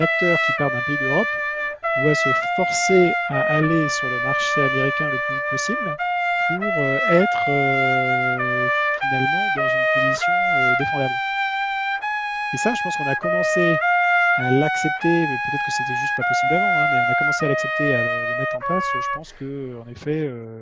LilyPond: \new Staff \with { instrumentName = "trumpet" } { \time 4/4 \tempo 4 = 100 e''4 d''2 e''4 | f''4. dis''8 d''2~ | d''2 f''4 e''4 | f''2 d''4 g''4 |
dis''4 f''4 g''2 | gis''2 dis''4 f''4 | fis''4 gis''2 f''4~ | f''4 dis''2 cis''4 | }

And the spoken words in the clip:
acteur qui part d'un pays d'Europe doit se forcer à aller sur le marché américain le plus vite possible pour euh, être euh, finalement dans une position euh, défendable. Et ça, je pense qu'on a commencé à l'accepter, mais peut-être que c'était juste pas possible avant, hein, mais on a commencé à l'accepter, à le, mettre en place, je pense que en effet,